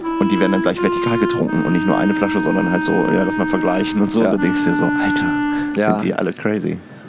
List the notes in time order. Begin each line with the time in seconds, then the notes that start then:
0.00 E4
0.74 F4
1.44 D#4
4.34 D4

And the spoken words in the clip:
und die werden dann gleich vertikal getrunken und nicht nur eine Flasche, sondern halt so, ja, lass mal vergleichen und so. Ja. Da denkst du dir so, Alter, Ja, sind die alle crazy.